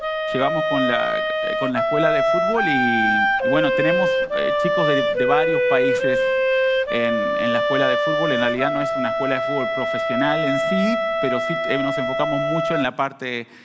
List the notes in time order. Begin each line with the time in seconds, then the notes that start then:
0.00 D#5
1.73 E5
2.56 G5
3.40 C5
4.29 D5
5.15 B4
5.99 C5
6.85 D5
8.57 E5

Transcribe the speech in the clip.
llevamos con la, con la escuela de fútbol y, bueno, tenemos eh, chicos de, varios países en, en, la escuela de fútbol. En realidad no es una escuela de fútbol profesional en sí, pero sí nos enfocamos mucho en la parte